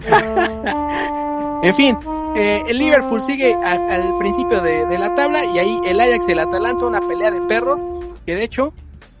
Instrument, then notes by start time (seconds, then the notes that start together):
saxophone
0.00 A3
0.66 D4
2.01 D#4
2.74 C4
3.37 F4